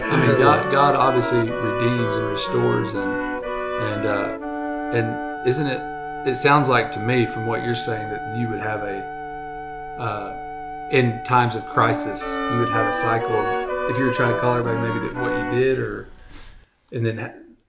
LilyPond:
<<
  \new Staff \with { instrumentName = "flute" } { \time 4/4 \tempo 4 = 123 cis''4 d''4 e''4 d''4 | cis''2 b'4 d''4 | e''4 fis''2.~ | fis''1~ |
fis''1~ | fis''1~ | fis''2 g''4 fis''4 | d''8 cis''8 d''4 cis''4 b'4 | }
  \new Staff \with { instrumentName = "oboe" } { \time 4/4 a'2 b'8 ais'8 b'4~ | b'4 ais'4 fis'4 b'4~ | b'8 a'2.~ a'8~ | a'1~ |
a'1~ | a'1~ | a'4 d''2 cis''4 | b'2 ais'4 fis'4 | }
  \new Staff \with { instrumentName = "clarinet" } { \time 4/4 e'4 fis'4 e'4 fis'4 | g'4 fis'8 e'8 d'4 fis'4 | e'4 d'2.~ | d'1~ |
d'1~ | d'1~ | d'4 a'4 d'8 e'8 fis'4~ | fis'4 g'8 e'8 cis'8 d'16 e'16 d'4 | }
  \new Staff \with { instrumentName = "bassoon" } { \time 4/4 a4 fis4 cis4 b,4 | e4 fis4 b,4 b4 | cis'4 d'2 d4~ | d1~ |
d1~ | d1 | d'4 cis'4 b4 ais4 | b4 e4 fis4 b,4 | }
>>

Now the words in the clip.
I mean, It God, worked. God obviously redeems and restores, and and uh, and isn't it? It sounds like to me, from what you're saying, that you would have a uh, in times of crisis, you would have a cycle of if you were trying to call everybody maybe that what you did, or and then